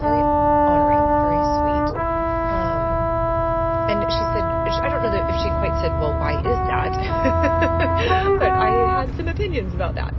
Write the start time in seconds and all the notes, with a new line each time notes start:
0.00 D4
1.95 E4
6.43 F#4
7.08 E4
8.09 F#4
8.23 G4
8.40 F#4